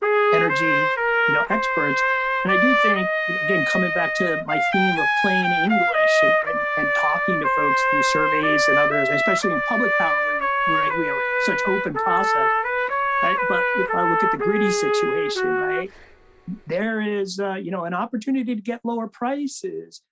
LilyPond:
\new Staff \with { instrumentName = "trumpet" } { \time 4/4 \tempo 4 = 121 gis'4 c''4 ais'4 c''4~ | c''4 d''4 dis''2~ | dis''4 f''8 g''8 gis''4 g''8 f''8 | dis''4 d''2 c''4~ |
c''4 d''4 e''4 d''4~ | d''4 cis''4 b'2 | a'4. b'8 cis''4 b'4 | a'4 gis'2 fis'4 | }